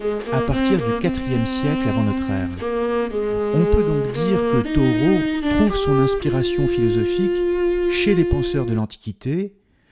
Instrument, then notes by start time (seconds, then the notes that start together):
viola
0.00 G#3
0.26 A#3
0.51 C4
0.79 A#3
1.02 C4
2.60 A#3
3.10 G#3
4.15 A#3
4.64 D#4
5.42 D4
5.68 G4
6.22 F4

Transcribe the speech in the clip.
à partir du IVe siècle avant notre ère. On peut donc dire que Thoreau trouve son inspiration philosophique chez les penseurs de l'Antiquité,